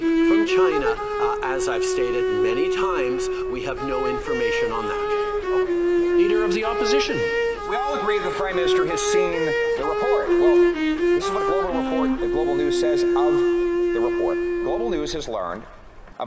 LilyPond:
\new Staff \with { instrumentName = "viola" } { \time 4/4 \tempo 4 = 127 e'4 fis'8 gis'16 a'16 gis'4 fis'4~ | fis'1 | gis'4 ais'4 gis'4. fis'8 | f'2 gis'4 ais'4 |
gis'2 fis'8. gis'4 ais'16~ | ais'8. gis'4 f'4 dis'8 f'8 g'16~ | g'8. c'4 f'2~ f'16~ | f'1 | }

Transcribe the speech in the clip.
from China, as I've stated many times, we have no information on that. Leader of the Opposition. We all agree the Prime Minister has seen the report. Well, this is what Global Report, uh, Global News says of the report. Global News has learned of